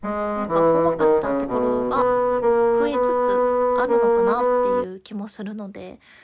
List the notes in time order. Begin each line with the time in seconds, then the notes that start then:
0.03 G#3
0.47 E3
0.98 D#3
1.22 C#3
1.47 B2
1.94 B3
2.41 A#3
2.91 B3
3.87 A#3
4.36 B3